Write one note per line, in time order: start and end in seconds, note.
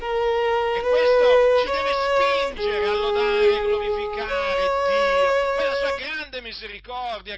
0.00 0.83 A#4
0.83 1.66 B4
1.66 2.52 C#5
2.57 4.27 G#4
4.27 5.99 C#5